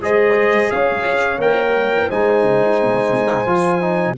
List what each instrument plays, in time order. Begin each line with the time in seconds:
0.00 tuba G#3, trombone G#4, horn C5, trumpet D#5
0.70 tuba C#4, horn C#5, trumpet F5
1.37 tuba A#3, trombone A#4, trumpet G5
2.08 tuba G#3, trombone D#4, horn C5, trumpet G#5
3.45 tuba F3, trombone F4
3.80 trombone D#4